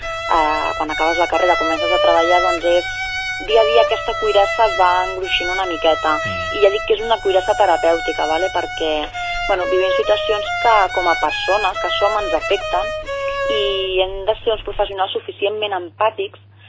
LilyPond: \new Staff \with { instrumentName = "violin" } { \time 4/4 \tempo 4 = 138 e''2 fis''4 e''4 | d''4 e''4 fis''2 | d''4 e''2. | fis''4 e''2. |
fis''1~ | fis''4 f''4 cis''4 dis''4 | f''4 fis''4 gis''4 e''4 | dis''8 e''16 fis''16 dis''4 cis''2 | }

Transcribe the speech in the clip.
eh, quan acabes la carrera comences a treballar, doncs és dia a dia aquesta cuirassa es va engruixint una miqueta mm. i ja dic que és una cuirassa terapèutica, vale? perquè bueno, vivim situacions que com a persones que som ens afecten i hem de ser uns professionals suficientment empàtics